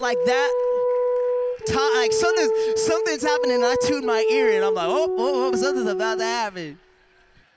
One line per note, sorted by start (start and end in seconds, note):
0.00 1.60 B4
1.60 3.20 A4
3.21 4.00 B4
4.00 4.80 A4
4.80 6.40 F#4